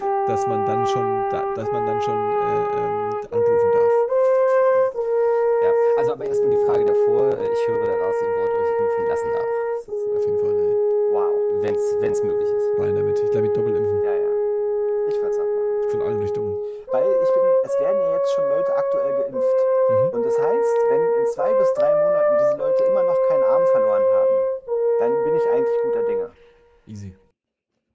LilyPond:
\new Staff \with { instrumentName = "horn" } { \time 4/4 \tempo 4 = 73 g'2 gis'2 | ais'4 c''4 ais'4. gis'8~ | gis'4 ais'2. | gis'1~ |
gis'1~ | gis'8 c''4 cis''2 c''8~ | c''8 ais'4. c''8 d''4 c''8~ | c''2 ais'2 | }